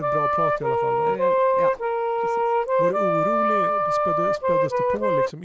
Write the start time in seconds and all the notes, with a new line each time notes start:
0.00 D5
0.60 A#4
1.17 C5
1.79 A#4
2.65 C5
2.91 D5
4.41 C5
4.68 B4
4.99 C5